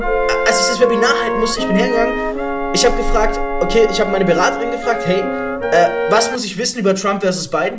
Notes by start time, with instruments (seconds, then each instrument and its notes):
0.00 tuba A3, trombone F4, horn C5, trumpet F5
0.77 tuba A#3, horn A#4, trumpet C#5
1.56 tuba C4, trombone D#4, horn G#4, trumpet D#5
2.31 tuba C#4, trombone C#4, trumpet F5
4.82 trombone G#4, horn C#5
5.22 tuba C4
5.60 tuba A#3, trombone A#4, trumpet G5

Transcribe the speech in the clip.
als ich das Webinar halten musste, ich bin hergegangen, ich habe gefragt, okay, ich habe meine Beraterin gefragt, hey, äh, was muss ich wissen über Trump versus Biden?